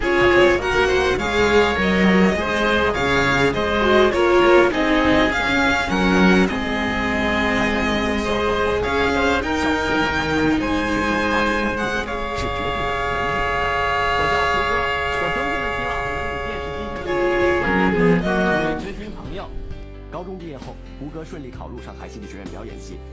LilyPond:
<<
  \new Staff \with { instrumentName = "violin" } { \time 4/4 \tempo 4 = 102 cis''4 fis''4 f''4 dis''4~ | dis''4 f''4 dis''4 cis''4 | dis''4 f''4 fis''4 dis''4~ | dis''2. f''4 |
g''2 gis''2 | fis''8 f''2.~ f''8~ | f''1~ | f''4 cis''4 ais'8 gis'8 dis''4 | }
  \new Staff \with { instrumentName = "oboe" } { \time 4/4 gis'4 ais'8 c''8 cis''2 | c''4 cis''4 c''4 ais'4 | gis'2 ais'4 gis'4~ | gis'2 c''4 cis''8 c''8 |
ais'2 c''2~ | c''8 cis''2.~ cis''8~ | cis''1~ | cis''4 gis'2 fis'4 | }
  \new Staff \with { instrumentName = "viola" } { \time 4/4 f'4 fis'4 gis'4 ais'4 | gis'2~ gis'8 fis'8 f'4 | dis'4 cis'2 c'4~ | c'2 gis'2 |
dis'1 | gis'1~ | gis'1~ | gis'4 f'4 cis'8 b8 ais4 | }
  \new Staff \with { instrumentName = "cello" } { \time 4/4 cis'8 c'8 ais4 gis4 fis4 | gis4 cis4 gis4 ais4 | c'4 cis'4 fis4 gis4~ | gis2. cis'4 |
dis'4 dis4 gis2~ | gis4 cis2.~ | cis1~ | cis2 fis8 f8 fis8 dis8 | }
>>